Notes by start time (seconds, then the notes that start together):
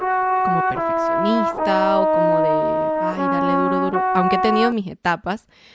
0.00 F#4
0.75 E4
1.58 D#4
3.15 C#4
3.93 F#4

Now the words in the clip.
como perfeccionista o como de, ay, darle duro, duro, aunque he tenido mis etapas,